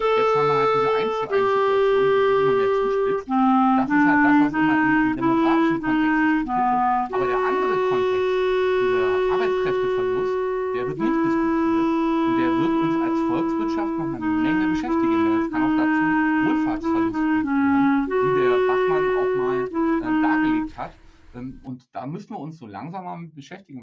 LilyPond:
\new Staff \with { instrumentName = "clarinet" } { \time 4/4 \tempo 4 = 93 a'2 g'2~ | g'4 c'4 d'4 dis'4 | e'4 dis'4 b4 fis'4~ | fis'1~ |
fis'4 e'2.~ | e'2 dis'4 e'4 | dis'2 e'8 dis'8 cis'4 | fis'2~ fis'8 e'8 dis'4 | }